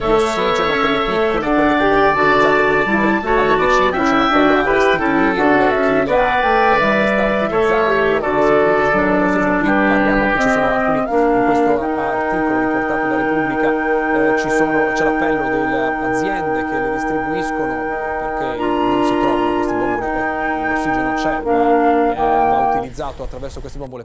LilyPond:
<<
  \new Staff \with { instrumentName = "flute" } { \time 4/4 \tempo 4 = 84 e''2 fis''8 g''8 a''4~ | a''4. g''2 fis''8 | e''8 fis''8 g''8 e''2 d''8~ | d''4. b'4 dis''4 f''8~ |
f''8 g''2.~ g''8~ | g''1~ | g''2 ais''4. gis''8 | g''2 f''4 g''4 | }
  \new Staff \with { instrumentName = "oboe" } { \time 4/4 cis''2 d''2~ | d''8 cis''8 d''8 e''4 b'8 a'4~ | a'8 d''2 cis''4 a'8~ | a'4. g'2 ais'8~ |
ais'1~ | ais'1~ | ais'1~ | ais'1 | }
  \new Staff \with { instrumentName = "clarinet" } { \time 4/4 a'2~ a'8 g'8 fis'4 | e'8 fis'4 e'8 fis'8 g'8 e'8 fis'8~ | fis'8 b'2 a'8 g'8 fis'8~ | fis'8 d'2 c'4 d'8~ |
d'8 dis'2.~ dis'8~ | dis'1~ | dis'2 f'2 | dis'2 d'4 ais4 | }
  \new Staff \with { instrumentName = "bassoon" } { \time 4/4 a8 b8 cis'8 a8 d'4 d4 | g8 a8 b8 cis'8 d'8 e'8 cis'8 d'8 | cis'8 b8 a8 g4 a4 d8~ | d8 fis4 g4 c'4 ais8~ |
ais8 dis'2 dis4.~ | dis1~ | dis4 dis'4 d'2 | dis'2 ais4 dis4 | }
>>